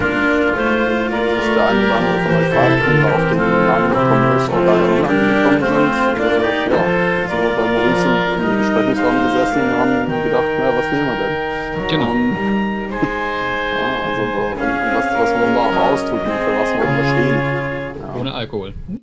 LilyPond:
<<
  \new Staff \with { instrumentName = "clarinet" } { \time 4/4 \tempo 4 = 107 ais'4 c''4 d''2 | c''4 ais'4 a'4 g'4 | f'4 ais'4 c''4 d''4 | c''4 d''2 dis''4 |
f''2 g''2~ | g''4 ais''2 gis''4~ | gis''2 f''2 | dis''2 cis''2 | }
  \new Staff \with { instrumentName = "oboe" } { \time 4/4 f'2 ais'2~ | ais'8 a'4 g'8 f'4 e'4 | c'4 g'4 f'4. g'8 | a'4 ais'2. |
c''4 ais'2.~ | ais'2. c''4~ | c''2 gis'4 ais'4~ | ais'4 gis'2. | }
  \new Staff \with { instrumentName = "cello" } { \time 4/4 d'4 f'2 g'4~ | g'8 e'8 f'8 c'2~ c'8 | a4 d'4 c'4 d'8 dis'8 | f'2. dis'4~ |
dis'4 d'4 dis'2~ | dis'1~ | dis'2 cis'2~ | cis'4 c'4 f'2 | }
  \new Staff \with { instrumentName = "double bass" } { \time 4/4 ais4 a4 ais8 a8 g8 f8 | e8 c8 d8 e8 f4 c4 | f4 g4 a4 ais4 | f4 ais4 f4 g4 |
gis4 ais4 dis2~ | dis4 fis4 g4 gis4~ | gis2 cis'8 c'8 ais8 gis8 | fis4 gis4 cis2 | }
>>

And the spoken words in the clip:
Und äh, wenn, wenn sich der ein oder andere von euch fragt, wie wir auf den Namen Commerce or Die Online gekommen sind, äh, ja, sind wir bei Maurice im, im, Besprechungsraum gesessen und haben gedacht, naja, was nehmen wir denn? Genau. Ähm, also, und, und was, was wollen wir auch ausdrücken und für was wollen wir stehen? Ja. Ohne Alkohol.